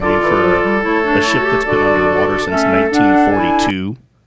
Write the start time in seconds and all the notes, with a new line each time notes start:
0.00 D3 F4 A4 D5
0.21 E3
0.40 F3
0.63 G3
0.82 A3 E4 C#5
1.04 D4
1.26 E4
1.36 F#4
1.43 G4
1.65 D3 F#4 D5
2.46 A3 C#4 E5
2.90 D4 F#5
3.30 E4 G#5